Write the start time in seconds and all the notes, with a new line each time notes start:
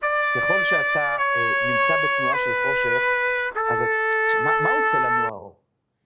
0.02 D5
1.18 C#5
2.33 B4
3.55 A4